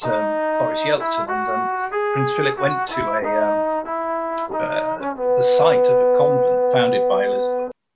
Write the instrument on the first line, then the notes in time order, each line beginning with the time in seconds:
trombone
0.03 D#4
0.99 E4
1.28 F#4
1.91 G#4
2.56 F#4
2.90 E4
3.23 D#4
3.85 E4
4.52 D#4
4.99 C#4
5.15 B3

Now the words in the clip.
um, Boris Yeltsin, and um, Prince Philip went to a uh, the site of a convent founded by Elizabeth.